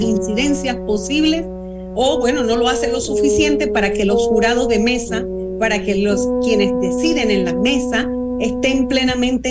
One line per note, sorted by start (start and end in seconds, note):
0.00 2.01 F#3
2.01 2.52 B3
2.52 3.03 A#3
3.06 4.07 G#3
4.07 5.07 A#3
5.07 6.09 F#3
6.09 9.37 B3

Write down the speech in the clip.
incidencias posibles o bueno, no lo hace lo suficiente para que los jurados de mesa, para que los quienes deciden en la mesa estén plenamente